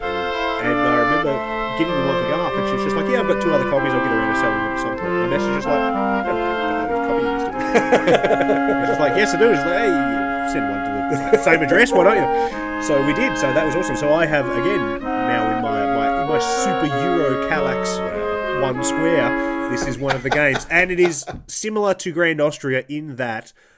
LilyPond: <<
  \new Staff \with { instrumentName = "flute" } { \time 4/4 \tempo 4 = 96 f''2 e''4 d''4~ | d''2 c''2~ | c''4 f''2~ f''8 fis''8 | gis''4 f''2.~ |
f''2. g''4 | gis''1 | fis''4 f''4 fis''4 f''8 dis''8~ | dis''2 cis''2 | }
  \new Staff \with { instrumentName = "oboe" } { \time 4/4 c''4 d''4 c''2~ | c''4 b'4 g'2 | a'8 ais'8 c''8 ais'8 c''4 ais'4 | gis'1~ |
gis'2. ais'4 | c''2. cis''4 | dis''4 cis''2.~ | cis''4 c''4 gis'2 | }
  \new Staff \with { instrumentName = "clarinet" } { \time 4/4 a'1 | g'4. f'8 e'2 | f'4 c'4 f'8 dis'8 cis'4 | dis'4 cis'2.~ |
cis'1 | dis'2. f'4 | dis'4 gis'4 ais'4 gis'4 | a'4 gis'8 fis'8 e'2 | }
  \new Staff \with { instrumentName = "bassoon" } { \time 4/4 f'8 e'8 d'4 a4 f4 | g2 c2 | f8 g8 a8 g8 a4 ais4 | c'4 cis'2 cis4~ |
cis2 cis'4 ais4 | gis2. cis'4 | c'4 cis'4 ais8 c'8 cis'4 | fis4 gis4 cis'2 | }
>>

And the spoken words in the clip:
Hmm. And I remember getting the one for Garth, and she was just like, "Yeah, I've got two other copies. I'll get around to selling them at some point." And I messaged just like, "You haven't got those copies still?" and she's like, "Yes, I do." She's like, "Hey, you send one to the same address, why don't you?" So we did. So that was awesome. So I have again now in my my my Super Euro Kallax Wow. one square. This is one of the games, and it is similar to Grand Austria in that